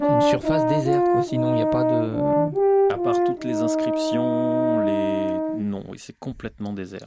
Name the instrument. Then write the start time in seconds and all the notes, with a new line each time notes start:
horn
0.00 D4
0.43 D#4
0.84 F4
1.26 D#4
2.11 D4
2.52 G4
2.94 F4
3.37 D#4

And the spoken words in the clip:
c'est une surface déserte, quoi. Sinon, il n'y a pas de, À part toutes les inscriptions, les... Non, oui, c'est complètement désert.